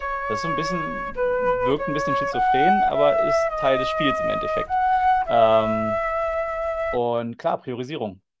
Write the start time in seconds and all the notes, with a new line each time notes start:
0.00 C#5
1.15 B4
1.78 C#5
2.32 F#5
2.92 E5
3.49 D#5
4.67 F#5
5.25 E5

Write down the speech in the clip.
Das ist so ein bisschen, wirkt ein bisschen schizophren, aber ist Teil des Spiels im Endeffekt. Ähm, und klar, Priorisierung.